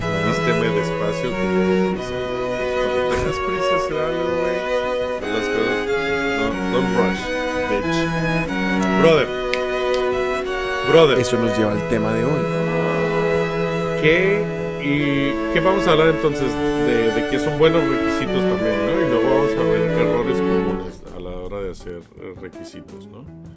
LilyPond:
<<
  \new Staff \with { instrumentName = "violin" } { \time 4/4 \tempo 4 = 92 e''4 cis''2 dis''4~ | dis''4 cis''4 dis''2 | fis''4 f''4 fis''2 | gis''4 fis''8 e''8 dis''4. e''8 |
fis''4 dis''4 e''2~ | e''2. cis''4~ | cis''4 fis''2 e''4 | d''4 cis''4 b'4 a'4 | }
  \new Staff \with { instrumentName = "violin" } { \time 4/4 b'2 ais'4 b'4~ | b'4 cis''4 b'2 | gis'2 ais'4 b'4~ | b'4 ais'4 b'2 |
cis''4 b'2.~ | b'2. a'4~ | a'1~ | a'8 b'4 a'4 gis'8 fis'4 | }
  \new Staff \with { instrumentName = "viola" } { \time 4/4 gis'2 fis'2~ | fis'1 | dis'4 cis'2 dis'4 | e'8 dis'8 cis'4 fis'2~ |
fis'2 gis'2~ | gis'2. e'4~ | e'4 d'2 e'4 | fis'8 e'2 d'8 cis'4 | }
  \new Staff \with { instrumentName = "cello" } { \time 4/4 e2 fis4 b,4 | b4 ais4 b2 | c'4 cis'4 fis4 b4 | e4 fis4 b2 |
ais4 b4 e2~ | e2. a4~ | a4 d4 d'4 cis'4 | fis8 gis8 a4 e4 fis4 | }
>>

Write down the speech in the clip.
vísteme despacio que llevo prisa. Entonces, cuando tengas prisa hacer algo, güey, haz las cosas. No, don't rush, bitch. Brother. Brother. Eso nos lleva al tema de hoy. ¿Qué, y, ¿Qué vamos a hablar entonces de, de qué son buenos requisitos también, ¿no? Y luego vamos a ver errores comunes a la hora de hacer eh, requisitos, ¿no?